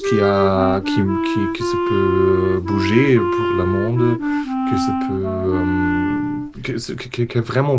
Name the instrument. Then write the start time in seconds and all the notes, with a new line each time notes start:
clarinet
0.00 G4
0.52 C4
0.81 D4
1.04 E4
1.57 F4
2.62 E4
3.12 F4
3.92 E4
4.18 D4
4.43 C4
5.21 A3
5.47 D4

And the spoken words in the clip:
qui, a, qui, qui, qui, se peut bouger pour le monde, que se peut, euh, qui, est vraiment